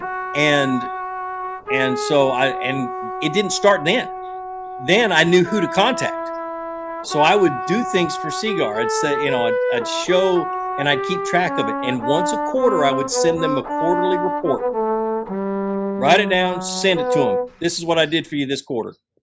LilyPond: \new Staff \with { instrumentName = "trombone" } { \time 4/4 \tempo 4 = 110 fis'2. gis'4 | fis'1~ | fis'2 e'2~ | e'4 fis'2~ fis'8 g'8 |
a'4 b'4 e'8 g'8 fis'4 | g'4 cis'4 d'4 c'4 | b8 c'8 d'4. c'16 b16 a4 | g2 fis4 b4 | }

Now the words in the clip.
and and so I and it didn't start then. Then I knew who to contact. So I would do things for Seaguar. I'd say, you know, I'd, I'd show and I'd keep track of it. And once a quarter, I would send them a quarterly report. Write it down, send it to them. This is what I did for you this quarter.